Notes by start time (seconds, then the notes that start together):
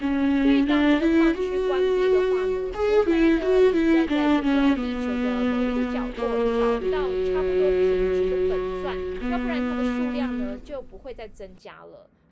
0.00 C#4
0.67 D4
1.00 E4
1.34 F#4
2.74 G#4
3.06 E4
3.42 F#4
3.73 E4
4.08 D4
4.42 C#4
4.76 B3
6.17 A#3
6.81 F#3
9.20 B3